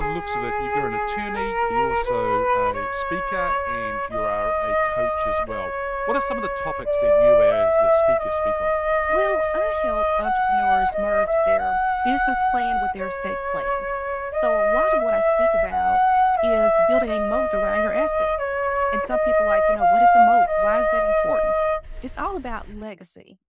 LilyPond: \new Staff \with { instrumentName = "flute" } { \time 4/4 \tempo 4 = 88 gis'2 ais'4 b'4 | cis''2 dis''2 | cis''2 d''4 e''4 | dis''2. fis''4 |
dis''8 e''8 fis''2 cis''4~ | cis''4 dis''4 e''4 fis''4 | e''4 dis''2 cis''4 | dis''4 f''4 dis''2 | }